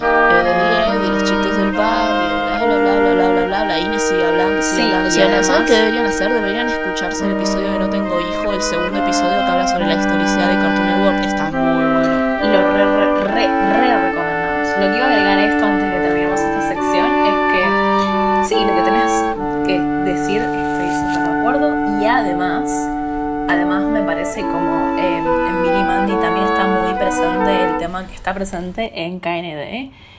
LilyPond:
<<
  \new Staff \with { instrumentName = "flute" } { \time 4/4 \tempo 4 = 69 dis''2 f''2 | g''1~ | g''16 dis''2 f''4 g''8.~ | g''4~ g''16 e''4 d''4 g''8.~ |
g''16 fis''2~ fis''8 g''8 a''8.~ | a''16 ais''8 a''8 g''4 fis''4.~ fis''16~ | fis''2.~ fis''8 e''8 | a''4. g''8 fis''2 | }
  \new Staff \with { instrumentName = "oboe" } { \time 4/4 g'8 gis'8 ais'4 c''4 ais'4~ | ais'1~ | ais'4~ ais'16 c''8 b'8 c''4 b'8.~ | b'4~ b'16 g'2 a'8.~ |
a'2.~ a'16 d''8.~ | d''4~ d''16 cis''4 a'4.~ a'16~ | a'1~ | a'4 b'4 cis''4 b'8 a'8 | }
  \new Staff \with { instrumentName = "clarinet" } { \time 4/4 ais4 dis'2 d'4 | dis'1~ | dis'2~ dis'16 d'8 c'8 d'8.~ | d'4~ d'16 c'4 d'4 e'8.~ |
e'16 d'2~ d'8 e'8 fis'8.~ | fis'16 g'8 fis'8 e'4 d'4.~ d'16~ | d'1 | e'2. dis'4 | }
  \new Staff \with { instrumentName = "bassoon" } { \time 4/4 dis8 f8 g4 gis4 ais4 | dis2.~ dis16 dis'8.~ | dis'16 g4 gis2 g8.~ | g4~ g16 c'4 b4 cis'8.~ |
cis'16 d'2 d4 d'8.~ | d'16 g4 a4 d4.~ d16~ | d2. d'4 | cis'4 b4 a4 b4 | }
>>